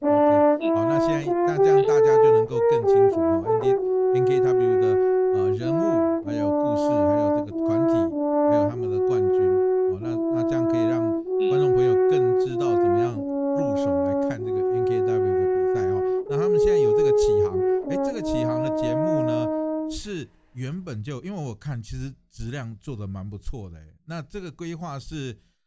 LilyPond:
\new Staff \with { instrumentName = "horn" } { \time 4/4 \tempo 4 = 96 d'4 e'4 f'8 g'8 a'4 | ais'8 g'8 e'8 a'16 g'16 fis'2~ | fis'4 e'4 d'2 | e'4 d'4 fis'2 |
e'2 fis'2 | f'4 cis'2 fis'4~ | fis'2 gis'2 | fis'8 cis'8 dis'2. | }